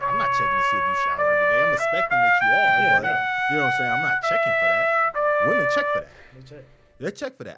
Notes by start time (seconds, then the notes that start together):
0.00 C#5
1.17 D5
1.79 E5
2.10 F5
2.40 G5
3.03 F#5
4.22 E5
5.14 D5